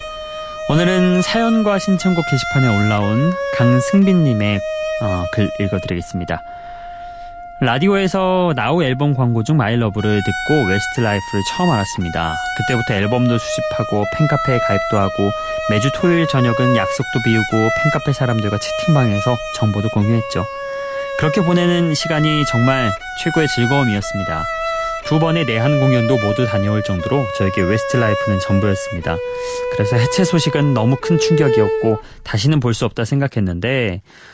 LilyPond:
\new Staff \with { instrumentName = "violin" } { \time 4/4 \tempo 4 = 60 dis''2 f''4 cis''4 | dis''2 f''2~ | f''2 fis''4 ais''4 | fis''4 dis''4 e''4 dis''4 |
cis''4 fis''8 e''8 dis''2 | cis''2 e''4 fis''4 | e''4 d''2 cis''4~ | cis''4 b'2 a'4 | }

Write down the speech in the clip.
오늘은 사연과 신청곡 게시판에 올라온 강승빈님의 어, 글 읽어드리겠습니다. 라디오에서 나우 앨범 광고 중 My Love를 듣고 웨스트라이프를 처음 알았습니다. 그때부터 앨범도 수집하고 팬카페에 가입도 하고 매주 토요일 저녁은 약속도 비우고 팬카페 사람들과 채팅방에서 정보도 공유했죠. 그렇게 보내는 시간이 정말 최고의 즐거움이었습니다. 두 번의 내한 공연도 모두 다녀올 정도로 저에게 웨스트라이프는 전부였습니다. 그래서 해체 소식은 너무 큰 충격이었고 다시는 볼 수 없다 생각했는데